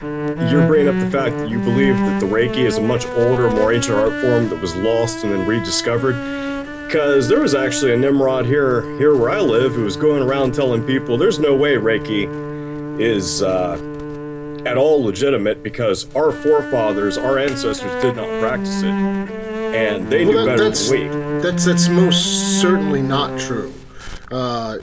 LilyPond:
\new Staff \with { instrumentName = "cello" } { \time 4/4 \tempo 4 = 81 d8 e8 fis8 d8 g4 a4 | b4 cis'8 d'8 e'2 | cis'4 d'2 d4~ | d1~ |
d1~ | d2 d'4. cis'8 | b8 a8 g4 a4 a,4 | d4 f4 g4 c4 | }